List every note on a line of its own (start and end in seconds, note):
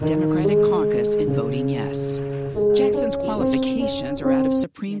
0.01 0.42 D#3
0.42 1.27 G#3
1.27 2.54 C#3
2.54 2.93 G#3
2.93 3.36 C#4
3.38 3.79 C4
3.79 4.21 C#4
4.23 4.64 C4